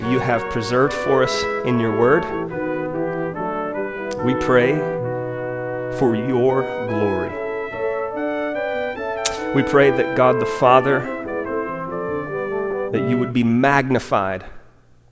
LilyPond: <<
  \new Staff \with { instrumentName = "trumpet" } { \time 4/4 \tempo 4 = 144 cis''2 d''4 e''4 | cis''2 b'4 g'4 | a'4 b'4 a'4 g'4 | fis'2.~ fis'8 fis''8~ |
fis''8 gis''4 e''2 fis''8~ | fis''8 g''4 a''8 g''8 fis''4 g''8~ | g''8 c''4 d''4 e''8 d''8 c''8~ | c''8 d''2~ d''8 e''4 | }
  \new Staff \with { instrumentName = "horn" } { \time 4/4 ais'2 b'2 | a'4. g'8 fis'4 e'4 | d'4. e'8 fis'4 e'4 | dis'2.~ dis'8 b'8~ |
b'4. a'4 cis''4 d''8~ | d''4. e''4 b'4.~ | b'8 a'4 g'8 f'8 e'4.~ | e'8 a'4 g'2~ g'8 | }
  \new Staff \with { instrumentName = "trombone" } { \time 4/4 fis'2. e'4~ | e'4 a4 b2 | a4 g8 b2~ b8~ | b2.~ b8 dis'8~ |
dis'8 e'2 a'4.~ | a'8 b'4 a'2 g'8 | e'4. d'4 c'8 b8 c'8~ | c'4. b8 a8 b8 g4 | }
  \new Staff \with { instrumentName = "tuba" } { \time 4/4 fis2 b8 a8 gis4 | a8 g8 fis8 e8 dis4 e4 | fis4 g4 dis4 e4 | b,2.~ b,8 b8~ |
b8 e'4 cis'4 a4 d'8~ | d'8 cis'8 b8 cis'4 dis'4 e'8~ | e'8 a4 b4 c'8 gis8 a8 | e8 f8 d8 g4. c4 | }
>>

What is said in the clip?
you have preserved for us in your word. We pray for your glory. We pray that God the Father, that you would be magnified